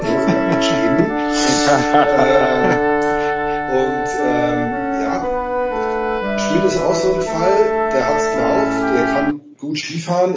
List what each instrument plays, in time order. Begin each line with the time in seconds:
0.00 bassoon C#4, clarinet E4, oboe A4, flute E5
1.07 clarinet D4, bassoon D4, flute F#5
2.06 bassoon D3
4.17 bassoon D4
4.70 bassoon C#4
5.20 bassoon B3, oboe B4
5.70 bassoon A3
6.21 bassoon G3, flute E5
6.74 bassoon E3
7.25 bassoon A3, oboe A4
8.30 bassoon A2, clarinet C#4
8.80 oboe G4